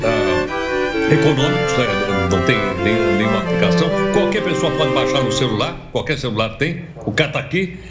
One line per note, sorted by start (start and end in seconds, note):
0.00 0.48 D4
0.00 0.47 F#4
0.00 0.23 D5
0.00 0.46 A5
0.24 0.47 C5
0.47 0.70 E4
0.47 0.66 G4
0.47 0.92 B4
0.47 1.38 G5
0.66 0.92 D4
0.66 0.89 F#4
0.92 1.37 C#4
0.92 1.36 E4
0.92 1.37 A4
1.36 1.60 D4
1.36 1.82 A4
1.36 2.28 D5
1.36 1.86 F5
1.61 1.84 C4
1.85 2.30 B3
1.85 2.76 G4
1.85 2.08 G5
2.08 2.29 F5
2.29 2.52 C4
2.29 3.90 C5
2.29 2.75 E5
2.52 2.75 B3
2.76 3.20 A3
2.76 3.20 F4
2.76 3.23 F5
3.20 3.42 G3
3.20 3.43 G4
3.20 3.46 E5
3.42 3.88 F3
3.42 3.90 A4
3.42 4.34 D5
3.88 4.34 G3
3.88 4.11 G4
3.88 4.36 B4
4.11 4.34 F4
4.34 5.75 C4
4.34 5.75 D#4
4.34 5.73 G4
4.34 5.71 C5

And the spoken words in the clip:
Ah, econômicos, né? não tem nenhuma aplicação. Qualquer pessoa pode baixar no celular, qualquer celular tem, o Cataqui.